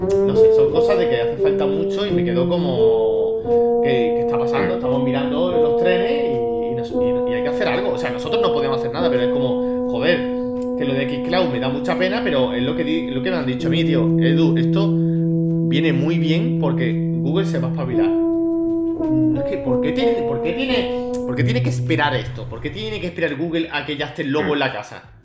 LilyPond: \new Staff \with { instrumentName = "tuba" } { \time 4/4 \tempo 4 = 87 g8 a8 ais4 g4 f4 | a4 ais2 b4 | ais2 b2 | ais4 b2.~ |
b2.~ b8. e16~ | e1~ | e2 e'4. dis'8 | cis'8 b8 ais4 b4 b,4 | }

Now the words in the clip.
no sé, son cosas de que hace falta mucho y me quedo como... ¿Qué, qué está pasando? Mm. Estamos mirando los trenes y, y nos- y- y hay que hacer algo. O sea, nosotros no podemos hacer nada, pero es como, joder, que lo de Xcloud me da mucha pena, pero es lo que, di- lo que me han dicho a mí, tío. Edu, esto viene muy bien porque Google se va a espabilar. Mm, Es que, ¿por qué, tiene, por, qué tiene, ¿por qué tiene que esperar esto? ¿Por qué tiene que esperar Google a que ya esté el lobo en la casa?